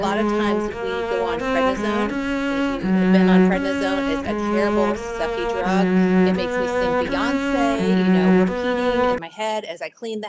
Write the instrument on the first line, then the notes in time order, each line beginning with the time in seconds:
cello
0.01 G#3
0.72 A#3
1.40 C4
1.76 G#3
2.09 C#4
2.82 F#3
3.53 C#4
4.25 G#3
4.95 A#3
5.65 F#3
6.35 B3
7.08 C#4
7.78 F#3
8.47 B3